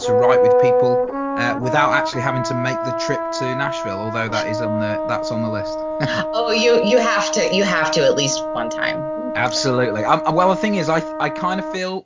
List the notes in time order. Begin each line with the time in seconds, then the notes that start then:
0.00 B3
1.08 C#4
1.61 D#4
2.13 E4
4.29 D#4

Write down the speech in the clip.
to write with people uh, without actually having to make the trip to Nashville, although that is on the that's on the list. oh, you you have to you have to at least one time. Absolutely. Um, well, the thing is, I I kind of feel